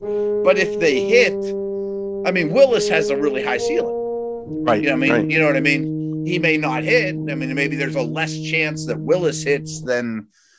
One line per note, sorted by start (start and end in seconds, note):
0.01 0.87 G#3
0.87 2.66 G3
2.69 3.57 G#3
3.57 4.46 A#3
4.46 9.83 D#3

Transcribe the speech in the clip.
But if they hit, I mean, Willis has a really high ceiling. Right. You know I mean? Right. You know what I mean? He may not hit. I mean, maybe there's a less chance that Willis hits than